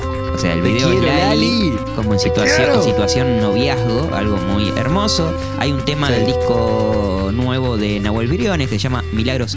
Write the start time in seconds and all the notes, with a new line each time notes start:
0.00 C4
2.01 B3
4.05 C4
6.07 B3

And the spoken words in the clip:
O sea, el Te video es Lali, Lali. como en situación, en situación noviazgo, algo muy hermoso. Hay un tema Sí. del disco nuevo de Nahuel Briones que se llama Milagros.